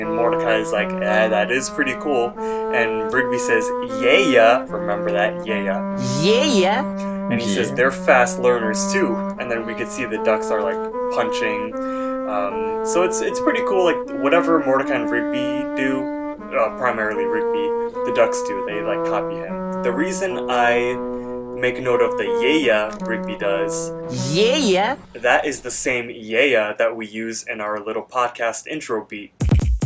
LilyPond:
\new Staff \with { instrumentName = "bassoon" } { \time 4/4 \tempo 4 = 77 e4 fis4 gis4 a4 | b4 c'4 f4 g4~ | g2 fis4 g4 | gis4 a4 b4 c'4 |
a4 b4 cis'4 d'4~ | d'4 gis4 ais4 b4 | e4 fis4 b,2 | b8 ais8 gis8 fis8 e4 fis4 | }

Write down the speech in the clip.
And Mordecai's like, eh, that is pretty cool. And Rigby says, yeah, yeah. Remember that, yeah, yeah. Yeah, yeah. And he says they're fast learners too. And then we could see the ducks are like punching. Um, so it's it's pretty cool. Like whatever Mordecai and Rigby do, uh, primarily Rigby, the ducks do. They like copy him. The reason I make note of the yeah yeah Rigby does Yeah, yeah. that is the same yeah yeah that we use in our little podcast intro beat.